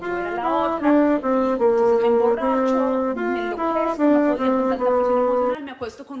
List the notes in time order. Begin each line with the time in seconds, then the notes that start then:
0.00 F4
0.42 E4
0.81 D4
1.22 C4
1.58 A#3
2.39 C4
3.15 F4
3.56 E4
3.97 D4
4.37 C4
4.77 B3